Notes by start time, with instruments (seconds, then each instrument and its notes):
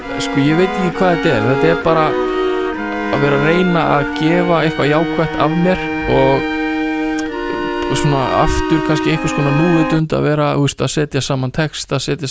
0.00 cello A#3, clarinet C#4, viola B4, oboe F5
0.46 cello G#3, clarinet B3
0.92 cello A#3, clarinet C#4, viola A#4, oboe F#5
1.36 viola G#4, oboe F5
1.82 cello B3, clarinet D#4, viola F#4, oboe D#5
2.28 cello A#3
2.74 cello G#3, viola B4, oboe F5
3.63 cello A#3, clarinet D4, viola A#4
4.11 oboe F#5
4.56 cello D#3, clarinet D#4
5.48 oboe G5
6.40 cello D#4
7.27 cello D4, clarinet F4, oboe A#5
8.20 cello D#4, clarinet F#4, viola D#5
9.09 cello C4, clarinet D#4, oboe G#5